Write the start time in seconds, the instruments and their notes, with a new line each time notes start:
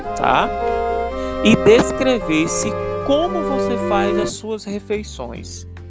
0.00 bassoon G#3, viola G#4 C5, flute F5
0.58 bassoon A#3
1.09 bassoon C4, viola G4, flute D#5
2.18 bassoon F3, viola G#4, flute D5
3.23 bassoon G3, viola G4 B4
3.80 viola F4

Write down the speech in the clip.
tá? E descrevesse como você faz as suas refeições,